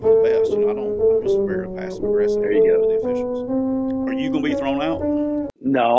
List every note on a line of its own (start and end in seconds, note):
0.02 0.49 A3
0.49 0.98 G#3
0.98 1.23 A3
1.24 1.48 G3
1.48 1.98 F#3
2.01 2.51 G#3
2.52 3.02 A3
3.02 3.47 B3
3.47 4.47 C4
4.49 4.99 C#4
4.99 5.49 D4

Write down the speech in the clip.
from the best. You know, I don't. I'm just very passive aggressive. There you with, go. with the officials. Are you going to be thrown out? No,